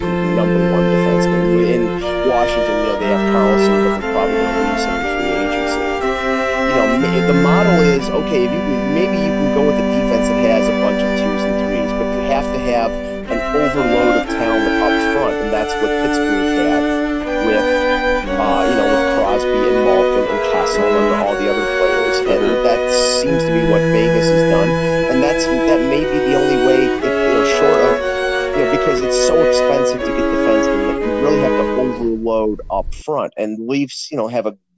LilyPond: <<
  \new Staff \with { instrumentName = "violin" } { \time 4/4 \tempo 4 = 60 c''2 d''4 e''4 | f''2 e''4 f''4 | d''1~ | d''4~ d''16 e''8 f''8 g''4 fis''8.~ |
fis''4~ fis''16 g''4 fis''4 dis''8.~ | dis''16 e''4 fis''4 dis''4 gis''8.~ | gis''2 fis''4 e''4 | fis''8 e''8 dis''4 cis''4 b'4 | }
  \new Staff \with { instrumentName = "violin" } { \time 4/4 a'2 ais'2 | a'4 g'2 a'4 | g'1~ | g'2~ g'16 a'4.~ a'16~ |
a'4~ a'16 b'4 cis''4 b'8.~ | b'4~ b'16 cis''4 b'4.~ b'16~ | b'2. cis''4~ | cis''4 b'4 gis'2 | }
  \new Staff \with { instrumentName = "viola" } { \time 4/4 f'2. g'4 | c'4 d'4 c'2 | b1~ | b4~ b16 c'8 d'8 e'4 d'8.~ |
d'2~ d'16 cis'4 fis'8.~ | fis'16 gis'4 fis'2 e'8.~ | e'2 fis'4 gis'4 | fis'2 e'4 dis'4 | }
  \new Staff \with { instrumentName = "cello" } { \time 4/4 f2 ais4 g4 | a4 ais4 c'4 f4 | g1~ | g4~ g16 c'4 cis'4 d'8.~ |
d'4~ d'16 b4 ais4 b8.~ | b16 ais8 gis8 ais4 b4 e8.~ | e4 e'4 dis'4 cis'8 b8 | ais4 b4 cis'4 gis4 | }
>>